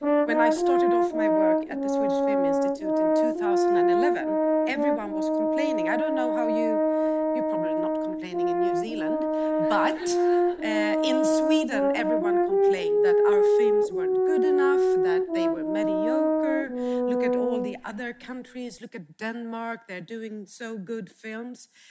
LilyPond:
\new Staff \with { instrumentName = "horn" } { \time 4/4 \tempo 4 = 108 d'8 dis'8 f'4 dis'4 cis'4~ | cis'4 dis'4 f'4. dis'8~ | dis'8 d'8 dis'2.~ | dis'2. f'4 |
dis'2 f'4 dis'4~ | dis'4 cis'8 dis'8 f'8 g'8 gis'4~ | gis'4 fis'2~ fis'8 e'8 | dis'2 b2 | }